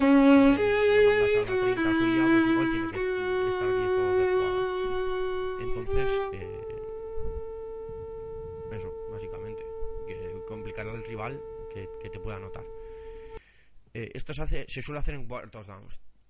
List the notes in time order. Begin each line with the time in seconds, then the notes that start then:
0.00 C#4
0.56 G#4
1.47 F#4
1.76 E4
2.94 F#4
5.84 G4
6.40 A4